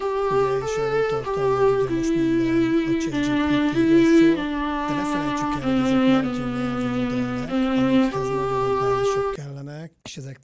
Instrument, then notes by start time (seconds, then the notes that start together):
viola
0.00 G4
0.61 A4
1.24 G4
1.88 E4
3.12 D4
3.74 E4
4.36 D4
5.61 C4
6.23 B3
7.48 C4
8.11 G4